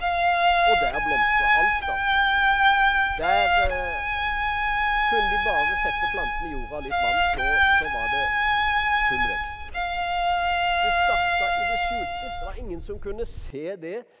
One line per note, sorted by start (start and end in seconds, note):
0.00 0.92 F5
0.93 1.81 G#5
1.81 3.20 G5
3.22 3.68 F5
3.70 6.89 G#5
6.89 7.36 F5
7.38 7.84 G5
7.84 9.69 G#5
9.73 12.50 F5